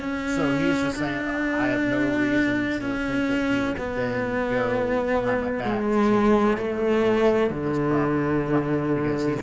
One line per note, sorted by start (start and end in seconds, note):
0.00 0.94 C#4
0.95 2.81 D4
2.81 3.75 C#4
3.78 5.63 B3
5.63 6.57 G#3
6.57 7.50 A3
7.50 9.37 D3